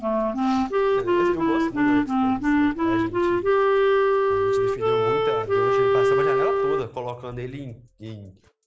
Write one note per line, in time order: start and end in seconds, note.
0.00 0.33 A3
0.33 0.68 C4
0.70 1.04 G4
1.04 1.35 F4
1.35 1.70 E4
1.72 2.05 D4
2.05 2.39 C4
2.39 2.73 D4
2.74 3.08 E4
3.11 3.42 F4
3.42 4.78 G4
4.78 5.46 A4
5.47 6.83 G4